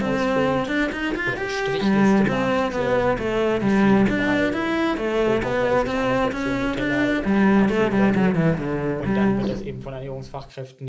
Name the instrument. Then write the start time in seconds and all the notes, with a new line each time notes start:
cello
0.00 C4
0.67 D4
0.92 D#4
1.15 F4
1.36 G4
1.80 G3
2.27 C4
2.71 B3
3.18 A3
3.61 G3
4.09 D4
4.53 E4
4.97 A3
5.43 B3
5.86 C4
6.32 C#4
6.78 D4
7.24 G3
7.69 A3
7.91 G3
8.14 F#3
8.35 E3
8.58 D3
9.04 G3